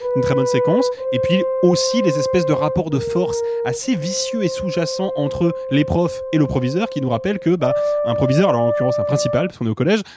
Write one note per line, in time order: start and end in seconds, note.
0.00 0.95 B4
0.97 2.87 C5
2.89 3.82 A#4
3.82 7.60 C5
7.60 9.51 D5